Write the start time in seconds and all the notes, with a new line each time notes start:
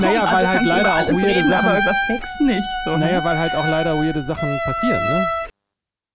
0.00 F#5
1.11 G5
2.21 F#5
4.36 E5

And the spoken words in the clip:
Naja, weil also halt leider auch weirde reden, Sachen. Aber über Sex nicht. So, naja, ne? weil halt auch leider weirde Sachen passieren, ne?